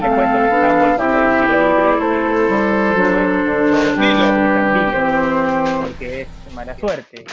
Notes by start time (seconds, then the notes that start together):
0.00 A3 C4 A4 F5
0.49 B3 D4
0.97 C4 E4 G4 E5
1.48 B3 D5
1.99 A3 A4 C5
2.48 G3
2.95 F#3 D4
3.44 D3
3.94 G3 G4 B4
4.91 E3 C4 C5